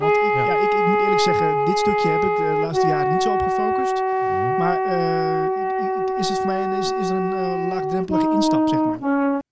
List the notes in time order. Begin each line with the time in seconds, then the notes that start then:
0.00 G#4
2.68 F#4
8.06 D#4
8.98 C#4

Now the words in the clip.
Want ik, ja. Ja. ik, ik moet eerlijk zeggen, dit stukje heb ik de laatste jaren niet zo op gefocust. Mhm. Maar eh, ik, ik, is het voor mij een, is, is er een eh, laagdrempelige instap, zeg maar?